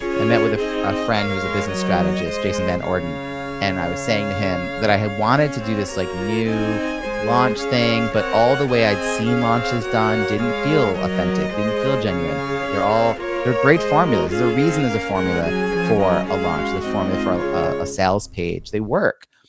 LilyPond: <<
  \new Staff \with { instrumentName = "violin" } { \time 4/4 \tempo 4 = 107 cis''4 dis''4 f''4 dis''4~ | dis''4 f''2.~ | f''2~ f''8 ais''4 gis''8~ | gis''4. f''4 fis''4 gis''8~ |
gis''8 f''4 fis''4 f''4 dis''8~ | dis''4. f''2 cis''8~ | cis''8 dis''4 f''4. fis''8 gis''8~ | gis''8 dis''8 f''4 dis''4 cis''4 | }
  \new Staff \with { instrumentName = "violin" } { \time 4/4 gis'2 cis''2 | c''4 cis''2.~ | cis''2.~ cis''8 dis''8~ | dis''8 c''4 cis''2 dis''8~ |
dis''8 cis''2.~ cis''8~ | cis''8 c''4 cis''2 f'8 | cis''8 c''8 ais'8 gis'4 ais'4 gis'8~ | gis'8 ais'8 gis'8 fis'4 f'4. | }
  \new Staff \with { instrumentName = "viola" } { \time 4/4 f'4 dis'4 ais'2 | gis'1~ | gis'2~ gis'8 fis'8 f'8 dis'8~ | dis'8 gis'2 ais'4 gis'8~ |
gis'4. fis'4 gis'4 ais'8~ | ais'8 gis'2. ais'8~ | ais'8 gis'8 fis'8 f'8 dis'8 cis'4.~ | cis'2 c'4 gis4 | }
  \new Staff \with { instrumentName = "cello" } { \time 4/4 cis'4 c'4 ais8 gis8 fis4 | gis4 cis2.~ | cis4. cis'8 c'8 ais4 c'8~ | c'8 gis4 cis'4 c'8 ais8 c'8~ |
c'8 cis'8 c'8 ais4 gis4 fis8~ | fis8 gis4 cis4 cis'8 c'8 ais8~ | ais8 gis4 cis'8 c'8 ais8 gis8 fis8 | f8 fis8 gis4 gis,4 cis4 | }
>>